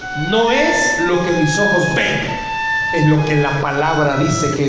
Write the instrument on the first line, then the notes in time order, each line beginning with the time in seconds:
oboe
0.00 F#5
0.46 A5
1.12 G#5
2.27 A5
3.17 G#5
3.65 F#5
4.10 E5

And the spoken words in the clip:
no es lo que mis ojos ven, es lo que la palabra dice que